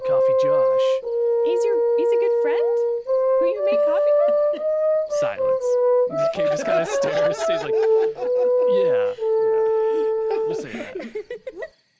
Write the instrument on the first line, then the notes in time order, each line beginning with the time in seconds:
horn
0.00 C5
1.02 A#4
3.05 C5
3.56 D5
4.57 D#5
5.09 D5
5.36 C5
5.60 B4
6.09 E5
6.36 D5
6.62 E5
6.89 C#5
7.11 D5
7.37 E5
7.65 A4
8.18 B4
9.18 A4